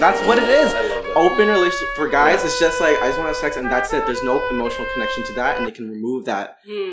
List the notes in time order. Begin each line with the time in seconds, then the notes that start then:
0.00 A#4
1.03 C#5
2.08 B4
3.63 G4
3.88 A4
4.12 B4
4.63 C5
5.44 B4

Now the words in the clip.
That's what it is. I love that. Open relationship for guys. Yeah. It's just like I just want to have sex and that's it. There's no emotional connection to that, and they can remove that Hmm.